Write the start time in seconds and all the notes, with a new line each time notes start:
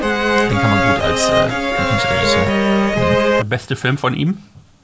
0.00 G#3 G#4 C5 F#5
0.49 C#4 C#5 F5
0.99 C4 D#5
1.48 C#4 C#5 F5
1.75 C4
1.98 A#3 A#4
2.22 G#3
2.44 G3 D#5
2.93 G#3 G#4 C5